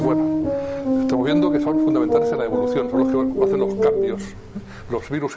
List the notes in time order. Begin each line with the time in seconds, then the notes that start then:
0.00 D#4
0.44 C#4
0.84 C4
1.25 D4
1.65 D#4
2.08 A#3
2.51 B3
2.91 C4
3.35 G3
3.77 A3
3.94 G3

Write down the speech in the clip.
Bueno, estamos viendo que son fundamentales en la evolución, son los que hacen los cambios. Los virus